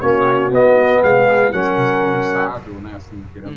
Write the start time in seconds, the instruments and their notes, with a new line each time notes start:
0.00 tuba A#3, trombone C#4, horn F#4, trumpet C#5
0.50 tuba B3, trombone B3, trumpet D#5
1.03 tuba G#3, horn G#4, trumpet F5
1.52 tuba F#3, trombone C#4, horn A#4, trumpet F#5